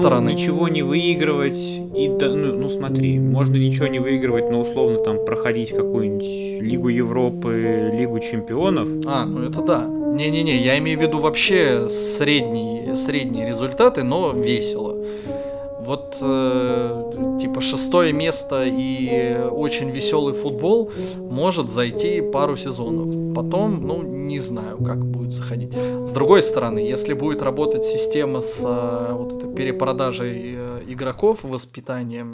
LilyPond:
\new Staff \with { instrumentName = "tuba" } { \time 4/4 \tempo 4 = 63 f2 g4 c4 | c'8 ais8 a4 g4 f4 | ais4 dis4 dis'8 d'8 c'8 ais8 | gis4 ais8 c'8 cis'4 gis4 |
cis'4 c'8 ais8 c'4 cis'8 c'8 | ais4 gis4 fis4 gis8 fis8 | e4 fis4 b,4 b8 a8 | gis4 a4 b4 fis4 | }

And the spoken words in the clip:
стороны... ничего не выигрывать, и да, ну, ну смотри, можно ничего не выигрывать, но условно там проходить какую-нибудь Лигу Европы, Лигу Чемпионов. А, ну это да. Не-не-не, я имею в виду вообще средние, средние результаты, но весело. Вот э, типа шестое место и очень веселый футбол может зайти пару сезонов. Потом, ну, не знаю, как будет заходить. С другой стороны, если будет работать система с а, вот этой перепродажей э, игроков, воспитанием